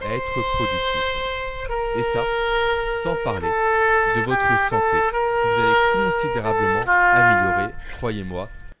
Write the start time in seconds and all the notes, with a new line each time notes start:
0.00 C5
1.68 A#4
3.42 A4
4.29 G4
4.71 A4
5.12 A#4
6.43 A4
6.85 F4